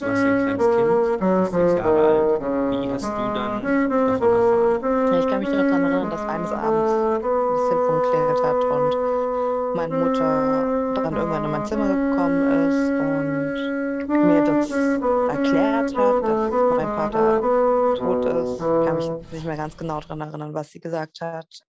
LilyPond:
\new Staff \with { instrumentName = "bassoon" } { \time 4/4 \tempo 4 = 100 cis'4 ais4 fis8 f8 dis4 | cis4 gis4 cis'8 c'8 ais4 | c'4 cis'4 gis4 a4 | b1~ |
b8 c'2 gis4 cis'8~ | cis'2.~ cis'8 d'8~ | d'8 cis'8 b8 cis'4 b8 a8 b8 | gis8 a8 b4 b,4 e4 | }